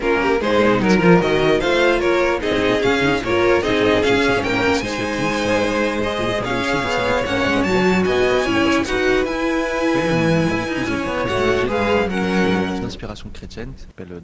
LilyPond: <<
  \new Staff \with { instrumentName = "violin" } { \time 4/4 \tempo 4 = 149 ais'4 c''4 ais'4 dis''4 | f''4 cis''4 dis''4 f''4 | cis''4 dis''4 f''4 g''4 | gis''2. dis''4 |
f''2 fis''4 a''4 | gis''2 fis''4 gis''4~ | gis''1 | fis''4 f''4 fis''2 | }
  \new Staff \with { instrumentName = "violin" } { \time 4/4 f'8 g'8 gis'4 ais'2 | c''4 ais'4 gis'2 | ais'4 gis'2 ais'4 | c''1 |
cis''1 | dis''4 cis''4 b'2~ | b'2. cis''4~ | cis''4 b'4 ais'2 | }
  \new Staff \with { instrumentName = "viola" } { \time 4/4 cis'4 dis'4. f'8 fis'4 | f'2 dis'4 cis'8 dis'8 | f'4 dis'4 cis'2 | dis'2. gis'4~ |
gis'2 cis'4 fis'4~ | fis'4 e'4 fis'4 e'4~ | e'1 | fis'4 gis'4 cis'2 | }
  \new Staff \with { instrumentName = "cello" } { \time 4/4 ais4 gis4 fis8 f8 dis4 | a4 ais4 c'4 cis'4 | ais4 c'4 cis'4 ais4 | gis1 |
cis'4 b4 ais8 gis8 fis4 | b4 cis'4 dis'4 e'4~ | e'4 e4 e'8 dis'8 cis'8 b8 | a4 gis4 fis2 | }
>>